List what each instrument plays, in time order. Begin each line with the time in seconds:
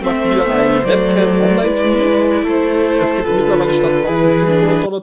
0.00 cello A3, viola C4, violin C5 E5
0.45 viola B3
0.84 cello F#3, viola A3, violin D5
1.62 cello G#3, viola E4, violin B4
2.42 cello A3, violin A4 C5
3.24 cello D3, viola F4, violin B4
4.06 cello E3, viola E4, violin G#4
4.47 viola D4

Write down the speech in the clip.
macht wieder ein Webcam-Online-Turnier. Es gibt mittlerweile statt 1500 Dollar